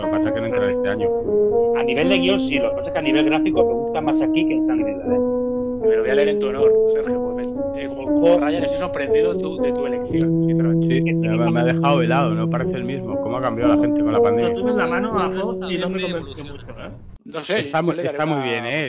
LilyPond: \new Staff \with { instrumentName = "tuba" } { \time 4/4 \tempo 4 = 119 dis'8 cis'8 b4 ais8 gis8 ais4 | c'4 cis'4 dis'4 ais4 | dis'4. cis'8 b4. a8 | gis4 a4 b4 cis'4 |
d'4 cis'4 a8 fis8 b4 | e1~ | e4 fis4 cis'4 d'4 | ais4 b4 fis2 | }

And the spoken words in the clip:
Lo que pasa es que no entra este año. A nivel de guion sí, lo que pasa es que a nivel gráfico me gusta más aquí que en Sangrila, ¿eh? Me lo voy a leer en tu honor, Sergio, porque me- eh, como, como Ryan estoy sorprendido tu- de tu elección, sinceramente. Sí, me, ha- me ha dejado helado. No parece el mismo. ¿Cómo ha cambiado la No. gente con la Lo pandemia? tuve en la mano a Foz y no me convenció mucho, ¿eh? No sé, Está, está muy bien, ¿eh?